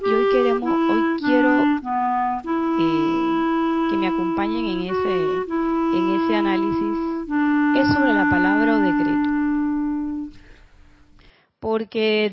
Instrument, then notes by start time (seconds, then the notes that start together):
clarinet
0.00 G4
0.61 E4
1.19 D4
1.81 B3
2.44 E4
4.85 F#4
5.46 E4
7.26 D4